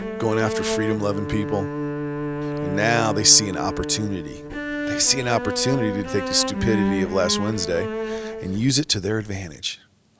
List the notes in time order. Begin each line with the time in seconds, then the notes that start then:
0.00 A3
0.97 D3
4.53 D4
5.04 B3
6.04 C4
6.53 G3
7.08 G#3
7.53 A3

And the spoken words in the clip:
going after freedom loving people. And now they see an opportunity. They see an opportunity to take the stupidity of last Wednesday and use it to their advantage